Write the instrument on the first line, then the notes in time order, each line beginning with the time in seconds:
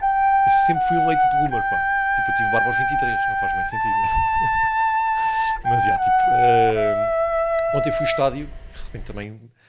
flute
0.00 G5
0.73 F#5
1.50 G5
3.70 A5
5.64 G5
5.97 F#5
6.74 E5